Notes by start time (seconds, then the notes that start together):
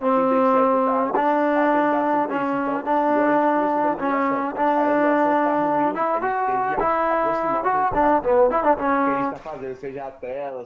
0.00 C4
1.15 D4
2.29 C#4
2.84 D4
3.98 C#4
4.56 D4
5.94 E4
6.21 F#4
6.79 E4
7.63 F#4
7.94 D4
8.23 B3
8.50 E4
8.63 D4
8.77 C#4